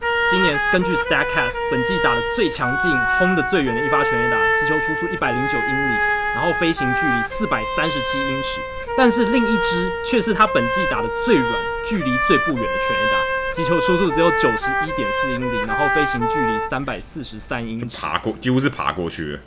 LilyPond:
\new Staff \with { instrumentName = "oboe" } { \time 4/4 \tempo 4 = 115 ais'4 gis'8 ais'8 b'4 ais'4~ | ais'4 fis'2 a'4~ | a'2 gis'2~ | gis'4 g'4 c''2~ |
c''4 ais'2. | c''4 ais'2 d''4 | c''2 b'4 a'4 | g'8 c''4 b'8 g'4 a'4 | }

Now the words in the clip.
今年根据 Statcast 本季打的最强劲、轰的最远的一发全垒打，击球初速一百零九英里，然后飞行距离四百三十七英尺，但是另一支却是他本季打的最软、距离最不远的全垒打。击球初速只有九十一点四英里，然后飞行距离三百四十三英尺，爬过几乎是爬过去了。